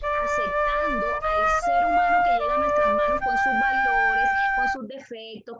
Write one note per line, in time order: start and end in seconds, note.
0.02 1.20 D5
1.20 1.60 D#5
1.61 2.39 F5
2.39 3.19 D5
3.20 4.76 G5